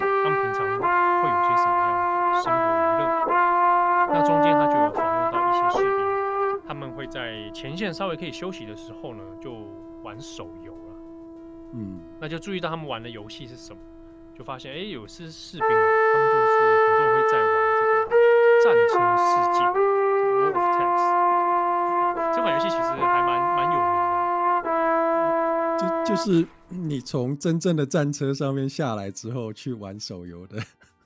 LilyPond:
\new Staff \with { instrumentName = "trombone" } { \time 4/4 \tempo 4 = 73 g'4 f'2 e'4 | f'4 d'4 e'8 f'8 g'4 | e'1~ | e'1~ |
e'2. a'4~ | a'2 ais'4 f'4 | g'4 f'2 e'4 | f'2 e'2 | }